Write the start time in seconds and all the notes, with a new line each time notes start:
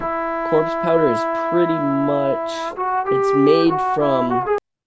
0.00 E4
2.76 F#4
3.05 G4
3.69 F#4
3.99 E4
4.29 F#4
4.45 G#4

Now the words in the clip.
corpse powder is pretty much it's made from